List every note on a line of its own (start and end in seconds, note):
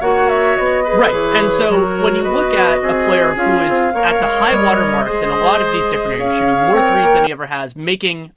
0.00 0.57 A#3
0.00 0.84 F#4
0.00 0.84 C#5
0.00 0.28 F#5
0.28 0.56 E5
0.56 1.12 B3
0.56 1.12 D#5
0.84 1.00 G#4
0.84 1.68 B4
1.00 1.11 A4
1.11 1.68 E3
1.11 1.67 G#4
1.11 2.21 C#5
1.68 2.24 F#3
1.68 3.36 F#4
1.68 2.23 A#4
2.21 2.81 B3
2.21 2.79 B4
2.21 3.34 D#5
2.81 3.36 C4
2.81 3.93 G#4
3.36 3.64 C#4
3.36 3.92 F4
3.36 4.48 F5
3.68 3.93 C4
3.92 4.19 A#3
3.92 5.05 A#4
3.92 5.05 C#5
4.19 4.47 G#3
4.48 5.07 G3
4.48 6.16 D#5
5.05 6.17 G#3
5.05 6.73 G#4
5.05 6.17 C5
6.17 6.70 C#4
6.17 7.27 C#5
6.17 6.74 F5
6.70 6.98 C4
6.70 7.27 A#4
6.70 7.27 G5
7.01 7.27 A#3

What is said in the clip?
mid-range shooting. Right. And so when you look at a player who is at the high water marks in a lot of these different areas, shooting more threes than he ever has, making